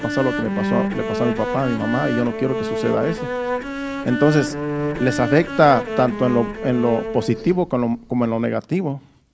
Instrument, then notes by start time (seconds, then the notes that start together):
cello
0.00 D4
0.46 G3
0.92 A3
1.37 B3
1.59 C#4
1.80 D4
2.27 A3
3.16 B3
3.62 C#4
4.07 D4
4.50 D3
4.97 D4
5.46 C#4
5.64 B3
5.85 A3
6.09 G#3
6.55 A3